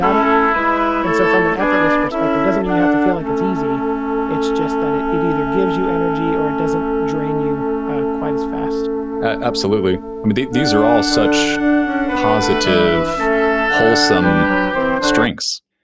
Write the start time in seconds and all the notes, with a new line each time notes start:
0.00 A3 C#4 E4 A4
0.53 G#3 E4 B4
1.03 A3 A4 C#5
1.56 B3 D4 G#4 D5
2.10 C#4 E4 A4 E5
2.63 D4 F#5
3.15 A3 C#4 E5
10.51 D4 F#5
11.09 D3
11.59 D4
11.85 C#4
12.08 B3 B4
12.40 A3
12.63 G3 E5
12.89 E3
13.16 A3 C#4 A4
13.68 D3 D4 F#5
14.21 G3 G4 B4
14.48 F#3
14.73 E3 C4 C5
14.99 D3 D4 F#4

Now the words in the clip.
at it. And so, from an effortless perspective, doesn't mean you have to feel like it's easy. It's just that it, it either gives you energy or it doesn't drain you uh, quite as fast. Uh, absolutely. I mean, th- these are all such positive, wholesome strengths.